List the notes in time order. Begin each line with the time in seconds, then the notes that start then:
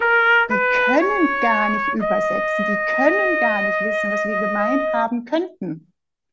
0.00 A#4
0.49 B4
0.99 C#5
2.00 D#5